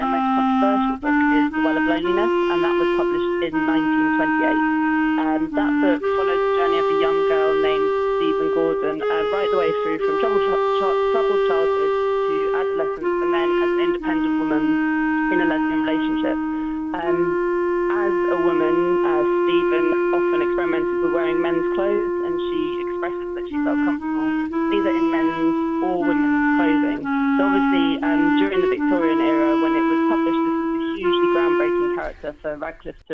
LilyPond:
\new Staff \with { instrumentName = "clarinet" } { \time 4/4 \tempo 4 = 60 c'4 d'8 dis'8 f'4. dis'8~ | dis'4. d'8 g'2~ | g'4 gis'4 g'2~ | g'4 f'4 dis'2~ |
dis'4 f'2.~ | f'2.~ f'8 d'8 | dis'8 e'4. d'4 cis'4 | d'8 fis'16 d'16 e'2 f'4 | }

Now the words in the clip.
and most controversial book is The Well of Loneliness, and that was published in 1928. Um, that book follows the journey of a young girl named Stephen Gordon, um, right the way through from troubled, ch- troubled childhood to adolescence, and then as an independent woman in a lesbian relationship. Um, as a woman, uh, Stephen often experimented with wearing men's clothes, and she expresses that she felt comfortable neither in men's or women's clothing. So obviously, um, during the Victorian era, when it was published, this was a hugely groundbreaking character for Radclyffe to